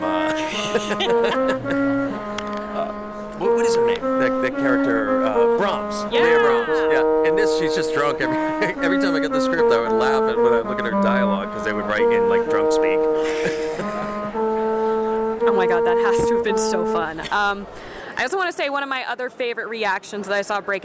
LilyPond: \new Staff \with { instrumentName = "bassoon" } { \time 4/4 \tempo 4 = 113 dis'4 gis4 ais8 c'8 cis'4 | gis2~ gis8 ais4 c'8~ | c'8 cis'4 c'8 ais8 gis4 ais8~ | ais8 dis2. dis'8~ |
dis'8 cis'4 c'8 ais8 a4 ais8 | gis8 g4 gis4 ais4 dis8~ | dis2 gis4 a4~ | a4 ais2 a4 | }